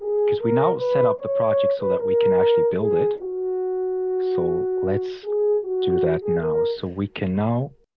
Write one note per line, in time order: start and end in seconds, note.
0.00 0.40 G#4
0.40 0.78 A#4
0.78 1.18 B4
1.18 1.79 C#5
1.79 2.00 B4
2.00 2.76 A#4
2.76 3.16 G#4
3.20 5.21 F#4
5.23 5.63 G#4
5.63 6.22 F#4
6.22 6.41 G#4
6.41 6.81 A#4